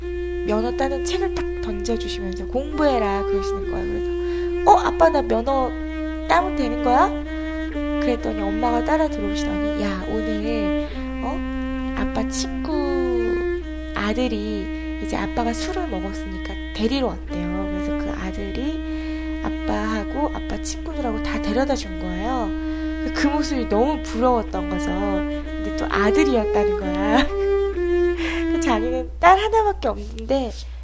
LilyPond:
\new Staff \with { instrumentName = "viola" } { \time 4/4 \tempo 4 = 66 f'2. g'4 | f'2 dis'4 d'4 | dis'8 d'8 dis'4 d'4 dis'8 d'8 | c'2 f'4 dis'4~ |
dis'2. d'4 | dis'2. d'4 | dis'2. d'4 | dis'8 g'8 gis'8 d'8 g'8 f'8 e'4 | }